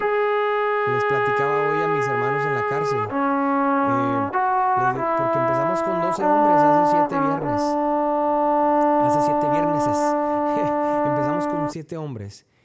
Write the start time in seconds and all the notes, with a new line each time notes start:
0.00 G#4
3.09 C#4
4.32 F#4
4.95 E4
6.19 D4
7.09 C#4
7.42 D4